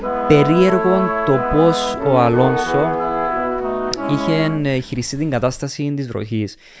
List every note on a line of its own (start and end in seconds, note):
0.00 0.65 G#3
0.00 0.62 B3
0.00 2.31 E4
0.00 0.66 B4
0.62 1.28 A3
0.62 1.31 A3
0.62 1.30 C#5
1.30 1.96 G#3
1.30 2.00 B3
1.30 1.96 B4
1.96 2.29 C#3
1.96 2.33 C#4
1.96 2.64 A4
2.31 2.63 D#3
2.31 3.59 B3
2.31 2.97 F#4
2.63 3.29 E3
2.63 3.28 G#4
2.97 3.62 E4
3.28 3.97 B2
3.28 3.94 F#4
3.59 3.92 A3
3.59 3.95 D#4
3.94 4.63 C#3
3.94 4.63 G#3
3.94 4.61 C#4
3.94 4.60 E4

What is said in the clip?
περίεργο το πώς ο Αλόνσο είχε ε, χειριστεί την κατάσταση της βροχής.